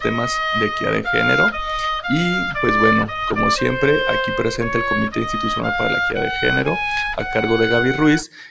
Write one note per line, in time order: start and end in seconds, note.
0.00 1.00 D#5
1.04 1.52 F5
1.52 2.03 D#5
2.03 2.54 F5
2.54 3.05 D5
3.07 3.33 D#5
3.35 3.57 D5
3.57 4.59 C5
4.59 5.10 C#5
5.11 5.62 D#5
5.62 6.14 F5
6.14 6.64 F#5
6.64 7.16 G#5
7.19 8.21 F#5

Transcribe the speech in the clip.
temas de equidad de género y pues bueno, como siempre, aquí presenta el Comité Institucional para la Equidad de Género a cargo de Gaby Ruiz